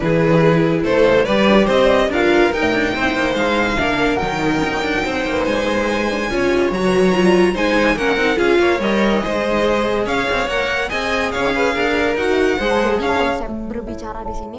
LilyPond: <<
  \new Staff \with { instrumentName = "violin" } { \time 4/4 \tempo 4 = 143 b'2 c''4 d''4 | dis''4 f''4 g''2 | f''2 g''2~ | g''4 gis''2. |
ais''2 gis''4 fis''4 | f''4 dis''2. | f''4 fis''4 gis''4 f''4~ | f''4 fis''2 f''4 | }
  \new Staff \with { instrumentName = "violin" } { \time 4/4 gis'2 a'4 b'4 | c''4 ais'2 c''4~ | c''4 ais'2. | c''2. cis''4~ |
cis''2 c''4 ais'4 | gis'8 cis''4. c''2 | cis''2 dis''4 cis''8 b'8 | ais'2 c''4 cis''4 | }
  \new Staff \with { instrumentName = "viola" } { \time 4/4 e'2. g'4~ | g'4 f'4 dis'2~ | dis'4 d'4 dis'2~ | dis'2. f'4 |
fis'4 f'4 dis'4 cis'8 dis'8 | f'4 ais'4 gis'2~ | gis'4 ais'4 gis'2~ | gis'4 fis'4 gis'2 | }
  \new Staff \with { instrumentName = "cello" } { \time 4/4 e2 a4 g4 | c'4 d'4 dis'8 d'8 c'8 ais8 | gis4 ais4 dis4 dis'8 d'8 | c'8 ais8 gis2 cis'4 |
fis2 gis4 ais8 c'8 | cis'8 ais8 g4 gis2 | cis'8 c'8 ais4 c'4 cis'4 | d'4 dis'4 gis4 cis'4 | }
>>